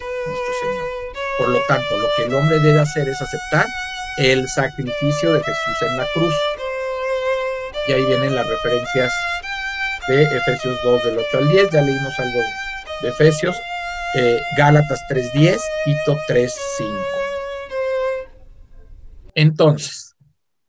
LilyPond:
\new Staff \with { instrumentName = "violin" } { \time 4/4 \tempo 4 = 105 b'2 cis''4 d''4 | e''4 fis''2.~ | fis''8 d''4 e''4 d''4 c''8~ | c''4. d''4 dis''4 f''8~ |
f''8 g''4 f''4 dis''4 d''8~ | d''8 g''2 dis''4 f''8~ | f''2~ f''8 dis''4.~ | dis''4 cis''2 c''4 | }